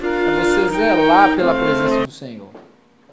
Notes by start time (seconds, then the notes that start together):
0.00 D4 F4 A#4 F5
0.69 D#4 G5
1.37 A3 C4 C5 F5
1.90 D#5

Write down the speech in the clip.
é você zelar pela presença do Senhor.